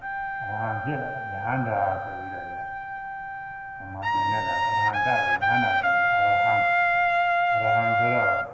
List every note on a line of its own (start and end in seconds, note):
0.00 4.02 G5
4.02 4.91 A#5
4.93 5.37 G#5
5.41 5.82 G5
5.82 8.49 F5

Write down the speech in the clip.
အရဟံဖြစ်လာညာနာဆိုပြီးတော့ဘမတင်နေတာအရဟံတကိုညာနာပြန်အရဟံအရဟံဆိုတော့